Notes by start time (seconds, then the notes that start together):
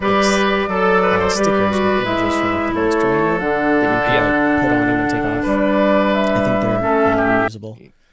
0.00 G3 G4 B4 D5
0.67 F#3 A4
1.01 B4
1.19 C5
1.34 G3 G4 B4
1.69 F#4
2.03 G#3 E4 E5
2.74 A3 A4 C#5
3.39 D3 D4 F#5
5.42 G3 B4 D5
6.14 E5
6.80 A3 C#4 A4
7.16 G4